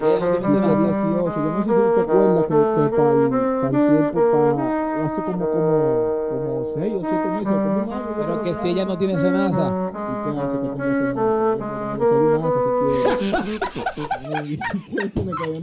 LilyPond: \new Staff \with { instrumentName = "bassoon" } { \time 4/4 \tempo 4 = 145 dis8 f8 g2 gis4 | ais4 dis4 a4 ais4 | c'4 d'4 ais4 dis'4~ | dis'4 dis2.~ |
dis4 dis'4 g4 gis4~ | gis2 cis'4 fis4 | gis4 cis4 cis'4 a4 | gis4 ais4 b2 | }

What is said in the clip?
Y ella no tiene que cenaza. 18. Yo no sé si tú te acuerdas que, que para el, tiempo, para hace como, como, como 6 o 7 meses o como un año. yo Pero creo que si ella no tiene cenaza. ¿Y qué hace que tenga cenaza? Ella puede tener desayunaza si quiere. ¿Y ¿Qué tiene que ver?